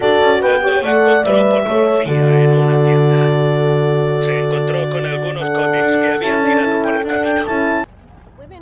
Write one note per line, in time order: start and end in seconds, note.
0.00 0.21 D4
0.00 0.61 F#4
0.00 0.40 A4
0.00 0.41 D5
0.21 0.41 C#4
0.40 0.82 B3
0.40 0.61 B4
0.40 0.83 G5
0.61 0.82 G4
0.61 0.83 C#5
0.82 1.23 A3
0.82 1.24 A4
0.82 1.66 D5
0.82 1.24 F#5
1.24 1.65 G3
1.24 1.66 B4
1.24 2.07 E5
1.67 2.05 A3
1.67 2.07 A4
1.67 2.07 C#5
2.05 5.78 D3
2.05 5.38 F#4
2.05 4.95 A4
2.05 5.38 D5
4.95 5.36 F#4
5.38 6.21 D4
5.38 7.84 A4
5.38 6.22 F#5
5.80 6.21 D4
6.21 7.04 C#4
6.21 6.42 E4
6.21 6.83 A5
6.42 6.62 D4
6.62 7.03 E4
6.83 7.03 G5
7.04 7.45 D4
7.04 7.24 F#5
7.24 7.45 G5
7.45 7.84 C#4
7.45 7.84 E4
7.45 7.84 A5